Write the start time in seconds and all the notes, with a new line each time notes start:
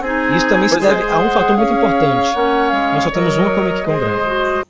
0.00 C4 D#4 G#4 G#5
0.78 G#3 G#4 C5
1.18 F#5
1.56 C#4 C#5 F5
2.33 A#3 C#4 F#5
2.69 G#3 F5
3.10 F#3 A#4 D#5
3.85 G#3 G#4 C5
4.26 F#4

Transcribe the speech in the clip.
E isso também Pois se deve é. a um fator muito importante. Nós só temos uma Comic Con grande.